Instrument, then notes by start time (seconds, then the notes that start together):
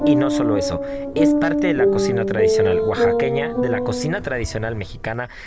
tuba
0.00 D4
0.53 C#4
1.16 D4
1.76 G3
2.35 A3
2.96 A#3
3.55 B3